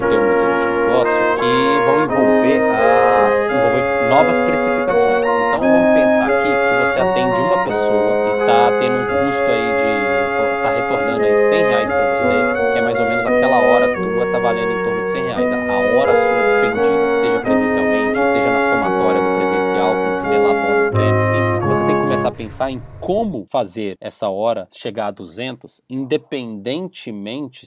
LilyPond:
<<
  \new Staff \with { instrumentName = "trumpet" } { \time 4/4 \tempo 4 = 86 ais'4. c''8 cis''4 dis''4~ | dis''4 f''2 fis''8 ais''8 | gis''4 f''4 ais''4 fis''4~ | fis''4 f''2. |
dis''4 f''4 fis''8 f''8 dis''4 | cis''2 dis''4 f''4 | fis''4 dis''4 f''4 fis''4~ | fis''4 f''4 dis''4 cis''4 | }
  \new Staff \with { instrumentName = "horn" } { \time 4/4 f'2 ais'4 gis'8 ais'8 | c''4 cis''2. | dis''4 cis''2 c''4~ | c''4 cis''2. |
c''4 cis''2 b'4 | ais'2 b'2 | ais'4 gis'2 ais'4~ | ais'4 gis'4 fis'8 f'4. | }
  \new Staff \with { instrumentName = "trombone" } { \time 4/4 cis'4. dis'8 f'4 dis'4 | gis'2. fis'8 f'8 | dis'4 gis'4 fis'8 f'8 dis'4 | gis'1~ |
gis'2 fis'2~ | fis'2. gis'4 | cis'4 dis'4 cis'2~ | cis'2 c'4 gis4 | }
  \new Staff \with { instrumentName = "tuba" } { \time 4/4 ais2. c'4 | ais8 gis8 cis'4 b4 ais4 | c'4 cis'4 fis4 gis4~ | gis4 cis'2. |
gis4 cis'8 b8 ais4 b4 | fis2 b4 ais8 gis8 | ais4 c'4 cis'4 fis4~ | fis4 gis4 gis,4 cis4 | }
>>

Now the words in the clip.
teu modelo de negócio que vão envolver, a, envolver novas precificações. Então vamos pensar aqui que você atende uma pessoa e está tendo um custo aí de, está retornando aí 100 reais para você, que é mais ou menos aquela hora tua tá valendo em torno de 100 reais, a, a hora sua despendida, seja presencialmente, seja na somatória do presencial com que você elabora o treino, enfim. Você tem que começar a pensar em como fazer essa hora chegar a 200, independentemente